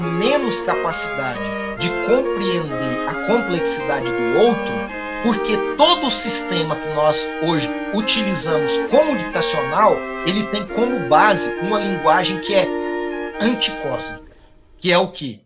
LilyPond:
<<
  \new Staff \with { instrumentName = "trumpet" } { \time 4/4 \tempo 4 = 135 cis''4. dis''8 f''4 dis''4 | f''4 cis''4 dis''4 f''4 | g''4 f''4 g''4 gis''4 | g''4 f''2 g''4~ |
g''2 gis''4 g''4 | gis''4 g''4 e''2 | f''8 g''8 gis''4 g''4. gis''8 | ais''4. gis''8 g''2 | }
  \new Staff \with { instrumentName = "viola" } { \time 4/4 gis'4 ais'8 c''8 cis''2 | c''4 ais'4 gis'2 | ais'8 c''8 cis''2 c''4 | g'4 c''4 ais'2~ |
ais'2 c''4 ais'4 | c''4 cis''4 c''2 | ais'1~ | ais'1 | }
  \new Staff \with { instrumentName = "viola" } { \time 4/4 f'4. fis'8 gis'4 ais'4 | f'2 dis'4 cis'4~ | cis'8 dis'8 f'4 ais4 dis'4~ | dis'2 d'4 dis'4~ |
dis'2. cis'4 | dis'4 ais'4 g'2 | f'2. dis'4 | f'2 dis'2 | }
  \new Staff \with { instrumentName = "bassoon" } { \time 4/4 cis'8 c'8 ais4 gis4 g4 | a4 ais4 c'4 cis'4 | ais2 g4 gis4 | ais4 gis4 ais4 dis4~ |
dis4 d'4 c'4 ais4 | gis4 ais4 c'2 | cis'4 d'4 dis'2 | d'2 dis'2 | }
>>